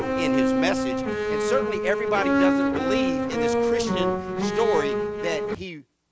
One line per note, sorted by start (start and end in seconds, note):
0.00 1.06 C4
1.06 2.17 G#3
2.19 2.74 C#4
2.76 3.31 C4
3.32 3.87 A#3
3.87 4.40 F#3
4.40 5.52 G#3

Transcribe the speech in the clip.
in his message. And certainly everybody doesn't believe in this Christian story that he